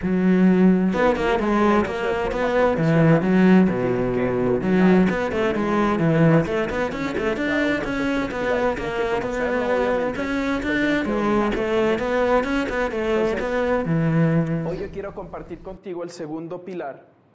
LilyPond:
\new Staff \with { instrumentName = "cello" } { \time 4/4 \tempo 4 = 130 fis2 b8 ais8 gis4 | ais4 b4 e4 fis4 | b,2 fis4 b8 a8 | gis4 e4 a8 b8 cis'8 a8 |
d'4 cis'4 b4 ais4 | b2 cis'4 d'4 | gis4 a4 b4 cis'8 b8 | a4 b4 e2 | }